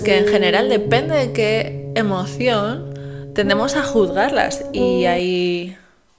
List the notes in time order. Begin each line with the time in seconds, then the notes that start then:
0.00 G#3
0.86 C#3
3.43 C#4
4.76 B3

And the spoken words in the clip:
que en general depende de qué emoción tendemos a juzgarlas y hay